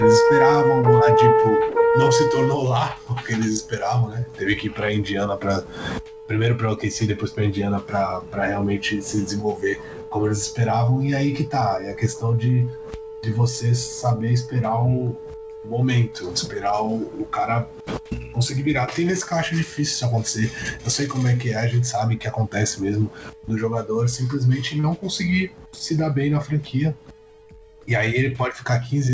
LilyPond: \new Staff \with { instrumentName = "horn" } { \time 4/4 \tempo 4 = 69 ais'4 a'4 ais'4 a'4~ | a'1~ | a'1~ | a'1~ |
a'1~ | a'1~ | a'1~ | a'1 | }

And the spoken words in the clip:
eles esperavam, o Oladipo não se tornou lá o que eles esperavam, né? Teve que ir para Indiana para primeiro para OKC, depois para Indiana para realmente se desenvolver como eles esperavam. E aí que tá, é a questão de, de você saber esperar o momento, esperar o, o cara conseguir virar. Tem nesse caixa difícil isso acontecer. Eu sei como é que é, a gente sabe que acontece mesmo do jogador simplesmente não conseguir se dar bem na franquia. E aí ele pode ficar 15